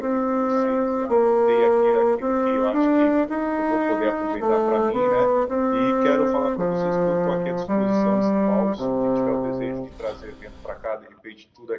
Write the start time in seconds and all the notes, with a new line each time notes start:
0.00 C4
1.08 A#3
2.20 C4
2.72 D4
3.29 D#4
4.40 A3
4.92 B3
5.48 C4
6.57 F3
7.67 G3
8.77 C3